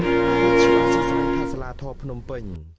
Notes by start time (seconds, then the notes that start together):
0.00 A#2 C#4 F4 A#4